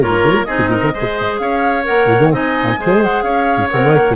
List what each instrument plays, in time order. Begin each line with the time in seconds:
0.00 bassoon A#3, clarinet F4, oboe A#4, flute C#5
0.44 bassoon C4, clarinet D#4, oboe G#4, flute D#5
0.70 oboe A#4
0.94 bassoon G#3, clarinet G#4, oboe C5
1.38 bassoon C#4, oboe C#5, flute F5
1.83 bassoon A#3, clarinet A#4, flute F#5
2.30 bassoon C4, clarinet D#4, oboe D#5, flute G#5
2.77 bassoon G#3, clarinet G#4, oboe C5
3.03 flute F#5
3.22 bassoon C#4, oboe C#5, flute F5
3.70 bassoon C4, clarinet A#4, flute F#5
3.94 bassoon A#3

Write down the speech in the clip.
et de B que des autres points. Et donc, en clair, il faudrait que